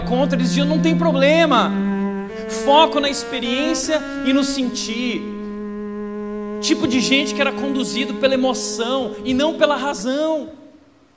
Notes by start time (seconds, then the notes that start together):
0.01 F3
1.53 G3
2.28 A3
3.07 A#3
3.44 C4
3.86 C#4
4.60 G#3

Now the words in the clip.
contra, eles diziam: não tem problema, foco na experiência e no sentir. Tipo de gente que era conduzido pela emoção e não pela razão.